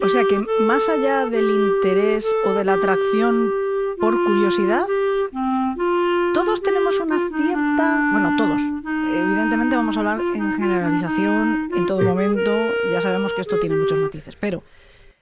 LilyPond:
\new Staff \with { instrumentName = "clarinet" } { \time 4/4 \tempo 4 = 136 g'4 a'2 g'4~ | g'4 a'4 g'2~ | g'4 f'2 g'4 | c'4 f'2 g'4 |
f'8 dis'8 d'2. | dis'2. f'8 dis'8 | f'8 d'8 dis'4. f'8 g'8 gis'8 | ais'2~ ais'8 gis'8 g'4 | }